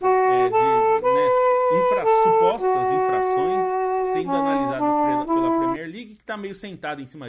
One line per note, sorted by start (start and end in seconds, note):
0.01 0.49 F#4
0.49 1.00 A4
1.01 2.01 B4
2.01 2.52 A4
2.57 4.23 F#4
4.23 4.74 C#4
4.76 5.24 D4
5.24 5.76 E4